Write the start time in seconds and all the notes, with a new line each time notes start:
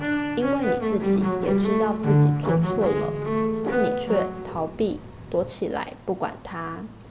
0.00 D4
0.41 C#4
0.61 B3
0.80 A3
1.02 G3
1.23 F#3
1.45 G3
1.63 A3
2.04 D3
2.47 E3
2.62 F#3
2.85 G#3
3.25 A3
3.70 B3
4.08 F#3